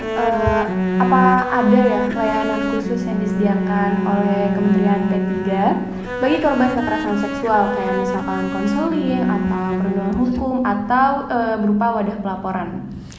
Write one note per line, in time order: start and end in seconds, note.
0.00 0.32 A3
0.32 0.67 G#3
0.67 1.38 F#3
1.39 2.10 B3
2.13 2.82 C#4
2.82 6.04 F#3
6.05 6.41 B3
6.44 6.78 C#4
6.78 7.08 D#4
7.08 7.44 C#4
7.47 8.19 B3
8.19 8.90 C#4
8.90 10.33 F#3